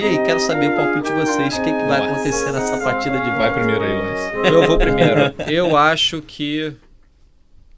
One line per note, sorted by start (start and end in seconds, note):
0.00 0.52 C4
0.00 0.51 D#4
0.00 0.50 G4
0.00 0.49 D#5
0.49 1.02 D4
0.49 0.99 F4
0.49 0.76 A#4
0.49 1.00 F5
0.76 1.01 G#4
0.99 1.27 D#4
0.99 1.27 G4
0.99 1.50 A#4
0.99 1.49 G5
1.27 1.52 D4
1.27 1.51 F4
1.49 2.29 C4
1.49 2.27 D#4
1.49 3.32 G#4
1.49 2.51 G#5
2.30 2.56 A#3
2.30 2.55 C#4
2.56 2.81 C4
2.56 2.81 D#4
2.56 2.80 F#5
2.80 3.06 G#3
2.80 3.07 C4
2.80 3.79 F5
3.07 3.32 C#4
3.07 4.33 C#4
3.32 3.55 A#3
3.32 4.31 A#4
3.55 3.81 G#3
3.79 4.32 F#3
3.79 4.81 D#5
4.31 4.83 G#3
4.31 4.81 C4
4.31 5.33 G#4
4.81 5.35 C#3
4.81 5.32 G#3
4.81 5.33 F5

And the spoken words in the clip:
E aí, quero saber o palpite de vocês. O que, que vai Nossa. acontecer nessa partida de Vai volta? primeiro aí, Lois. Eu vou primeiro. Eu acho que.